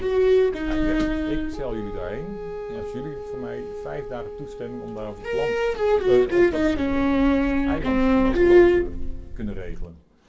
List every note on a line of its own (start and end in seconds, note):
0.00 0.51 F#4
0.53 1.53 D#4
1.53 5.24 G#4
5.24 5.76 A#4
5.76 6.00 G#4
6.00 6.26 F#4
6.30 6.52 F4
6.52 6.76 D#4
6.76 7.79 C#4
7.83 8.34 C4
8.34 8.85 F4